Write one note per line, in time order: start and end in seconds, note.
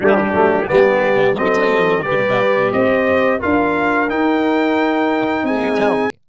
0.00 0.33 G3
0.00 0.32 G3
0.00 0.68 D4
0.00 0.67 G4
0.32 0.67 F#3
0.32 0.66 A3
0.67 1.38 G3
0.67 1.35 B3
0.67 1.37 G4
0.67 1.36 D5
1.37 2.04 F#3
1.37 2.04 C4
1.37 2.05 A4
1.37 2.02 D#5
2.02 2.72 G3
2.02 3.39 G4
2.02 2.73 B4
2.02 2.70 D5
2.72 3.40 C4
2.72 3.39 C5
2.72 3.40 D#5
3.39 4.10 D4
3.39 4.08 F4
3.39 5.44 A#4
3.39 4.09 F5
4.09 6.10 D#4
4.09 5.43 D#4
4.09 5.45 G5
5.43 6.10 C4
5.43 6.10 G#4
5.43 6.10 G#5